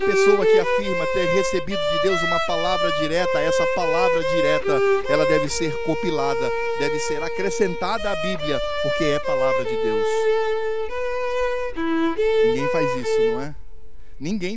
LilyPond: \new Staff \with { instrumentName = "violin" } { \time 4/4 \tempo 4 = 143 g'4 a'8 b'8 c''2 | d''4 e''4 d''4. c''8~ | c''4 b'4 c''4 g'4 | c''4 ais'2.~ |
ais'2. dis''4 | d''2 c''4 a'4~ | a'2 b'2 | e'4 a'4 b'4 a'4 | }